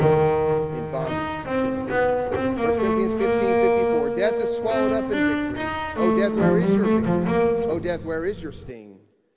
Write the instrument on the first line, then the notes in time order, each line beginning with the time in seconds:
double bass
0.00 D#3
1.07 D#4
1.45 C4
1.89 B3
2.35 C4
2.56 A#3
2.77 A3
3.19 A#3
4.69 C4
5.12 D4
5.55 D#4
5.96 A3
6.40 F3
6.61 G3
6.83 A3
7.05 F3
7.27 A#3